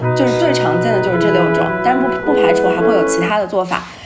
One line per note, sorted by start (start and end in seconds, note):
0.00 1.11 B2
0.00 1.11 D#4
0.00 1.11 F#4
0.00 3.30 B4
1.11 1.67 E3
1.11 2.22 E4
1.11 1.66 G#4
1.66 2.23 F#3
1.66 2.21 F#4
2.24 2.77 G#3
2.24 2.78 B3
2.24 3.30 E4
2.77 3.30 A3
2.77 3.30 C#4